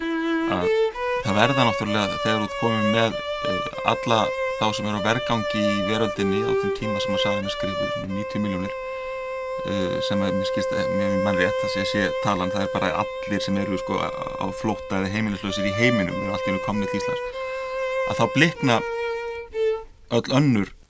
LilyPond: \new Staff \with { instrumentName = "violin" } { \time 4/4 \tempo 4 = 97 e'4 a'8 b'8 cis''4 d''4 | cis''4 d''4 c''2 | d''2 g'4 c''4 | d''4 c''2.~ |
c''1~ | c''1~ | c''4 d''4 c''4 b'4 | c''2 ais'4. a'8 | }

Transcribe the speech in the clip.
Að það verða náttúrulega þegar út komið með uh, alla þá sem eru á vergangi í veröldinni á þeim tíma sem að sagan er skrifuð 90 miljónir uh, sem er, mér skilst, mér mann rétt að sé talan, það er bara allir sem eru sko á flóta eða heimilislausir í heiminum eru allt í unni komnið til Íslands. Að þá blikna öll önnur